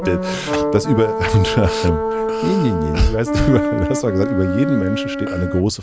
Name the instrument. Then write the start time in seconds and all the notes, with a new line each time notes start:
bassoon
0.00 F#3
0.44 D3
0.82 A3
3.24 D4
4.03 C#4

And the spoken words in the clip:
Das über nee, nee, nee, du hast, über, hast mal gesagt, über jeden Menschen steht eine große